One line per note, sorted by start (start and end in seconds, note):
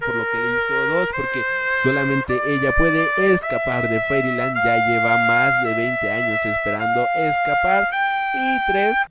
0.01 1.12 A#4
1.12 2.25 C5
2.28 3.41 D5
3.42 4.54 E5
4.54 5.65 F5
5.65 6.78 E5
6.79 7.92 F5
7.92 9.05 G5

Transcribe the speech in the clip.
por lo que le hizo dos porque solamente ella puede escapar de Fairyland ya lleva más de 20 años esperando escapar y tres,